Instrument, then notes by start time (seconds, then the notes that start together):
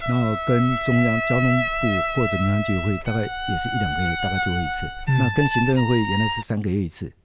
violin
0.00 E5
3.05 F#5
5.06 A5
5.75 A#5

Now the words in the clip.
然后跟中央交通部或者民航局的会议，大概也是一两个月，大概就会一次。嗯、那跟行政院会议原来是三个月一次。